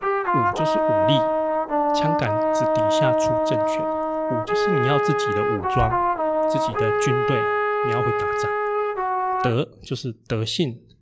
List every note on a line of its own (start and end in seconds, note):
0.02 0.25 G4
0.25 0.53 F4
0.56 1.68 D#4
1.68 2.24 D4
2.24 4.47 D#4
4.47 5.59 G#4
5.63 5.90 F#4
5.90 6.16 F4
6.16 6.72 D#4
6.74 8.96 G#4
8.96 9.52 F#4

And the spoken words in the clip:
武就是武力，枪杆子底下出政权；武就是你要自己的武装、自己的军队，你要会打仗。德就是德性